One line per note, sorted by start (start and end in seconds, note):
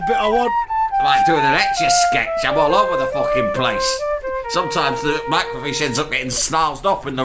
0.00 0.22 G5
0.22 0.31 B5
0.31 0.42 G5
0.43 0.65 A#5
0.68 0.90 A5
0.90 1.34 G5
1.34 1.57 A5
1.57 1.76 G5
1.76 2.20 F5
2.24 2.47 E5
2.47 2.68 D5
2.68 3.11 C5
3.11 3.55 D5
3.55 3.98 C5
3.98 4.20 D5
4.22 4.43 C5
4.43 6.21 A#4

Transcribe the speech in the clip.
bit I want. It's like doing an etch sketch. I'm all over the fucking place. Sometimes the microfiche ends up getting snarled up in the